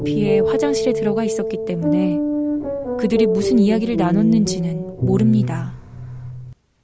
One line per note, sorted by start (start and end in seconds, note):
0.00 0.24 D3
0.24 1.81 A3
1.81 2.60 D4
2.63 2.84 C#4
2.84 3.11 B3
3.14 3.40 A3
3.41 3.67 G3
3.67 3.92 F#3
3.92 4.44 E3
4.44 4.96 F#3
5.00 5.53 B2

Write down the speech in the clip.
피해 화장실에 들어가 있었기 때문에 그들이 무슨 이야기를 나눴는지는 모릅니다.